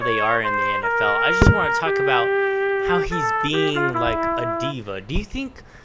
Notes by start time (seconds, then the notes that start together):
0.00 C#5
0.43 C5
0.82 A#4
1.85 G4
3.10 A4
3.53 G4
3.75 F4
3.93 E4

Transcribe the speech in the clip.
they are in the NFL. I just want to talk about how he's being like a diva. Do you think